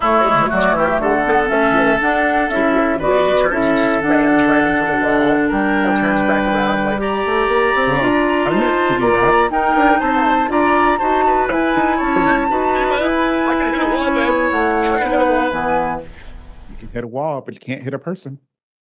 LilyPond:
<<
  \new Staff \with { instrumentName = "flute" } { \time 4/4 \tempo 4 = 120 cis''4 d''8 e''8 fis''4 e''4 | fis''4 e''4 d''4 e''4 | fis''2. g''4~ | g''2 ais''2~ |
ais''4 a''4 ais''4 g''4 | a''4 ais''4 a''4 gis''4 | a''2 gis''2~ | gis''4 fis''2 gis''4 | }
  \new Staff \with { instrumentName = "oboe" } { \time 4/4 e'4 fis'8 g'8 a'2~ | a'2 b'4 a'4~ | a'2. ais'4 | b'2 d''2~ |
d''4 c''4 d''4 ais'4 | c''4 d''4 c''8 b'4. | cis''4 b'2. | cis''2 b'2 | }
  \new Staff \with { instrumentName = "clarinet" } { \time 4/4 a2~ a8 b8 cis'4 | d'4 e'4 fis'4 e'4 | d'1~ | d'2 g'2 |
f'2. dis'4~ | dis'4 f'4 fis'4 e'4~ | e'4 fis'4 e'2~ | e'2 dis'4 b4 | }
  \new Staff \with { instrumentName = "bassoon" } { \time 4/4 a8 gis8 fis8 e8 d4 a4 | d'4 cis'4 b4 cis'4 | d'2 d4 g4~ | g2~ g8 a8 ais8 c'8 |
d'4 dis'4 ais4 dis'8 d'8 | c'4 d'4 dis'4 e'8 dis'8 | cis'4 dis'4 e'4. dis'8 | cis'8 b8 a4 b4 e4 | }
>>